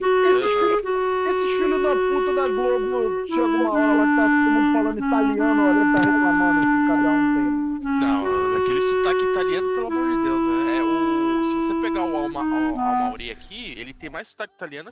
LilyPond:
\new Staff \with { instrumentName = "clarinet" } { \time 4/4 \tempo 4 = 146 fis'4 gis'4 fis'2~ | fis'1 | e'4 d'2. | cis'4 d'2.~ |
d'2. cis'4 | fis'1 | e'1~ | e'2 dis'4 b4 | }